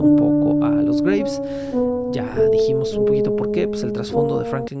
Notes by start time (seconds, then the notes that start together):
0.00 D4
1.16 C#4
1.72 B3
2.35 A3
2.91 G#3
4.12 A#3